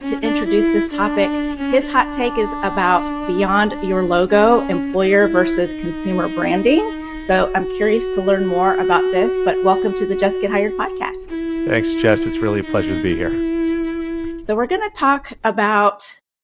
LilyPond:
\new Staff \with { instrumentName = "viola" } { \time 4/4 \tempo 4 = 133 cis'8 d'8 e'4 d'4. cis'8 | d'1~ | d'4. cis'4. dis'8 e'8~ | e'8 dis'2.~ dis'8~ |
dis'8 fis'2.~ fis'8~ | fis'1~ | fis'4 e'2. | dis'4 e'2. | }